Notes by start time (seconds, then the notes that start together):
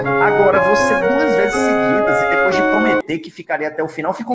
0.00 C#3 C#4 G#4 F5
0.26 D#4 F#5
0.52 C#4 F4 C#5 G#5
0.78 C4
1.00 A#3 A#4 F#5
1.51 C4 G#4 D#5
2.00 C#4 F5
2.29 C#5
2.50 D#4 F#4 F#5
2.77 C5